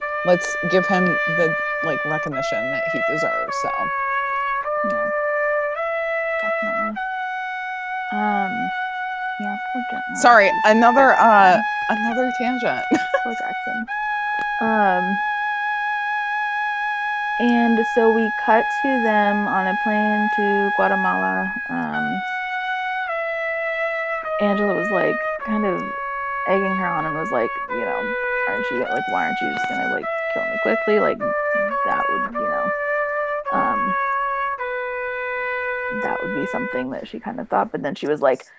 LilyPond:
\new Staff \with { instrumentName = "trumpet" } { \time 4/4 \tempo 4 = 52 d''2 e''4 cis''4 | d''4 e''4 fis''2~ | fis''4 a''4 gis''8 fis''4. | gis''1~ |
gis''2. fis''4 | e''4 dis''4 cis''2 | b'4 fis''4 e''4 d''8 cis''8 | d''4 cis''4 b'2 | }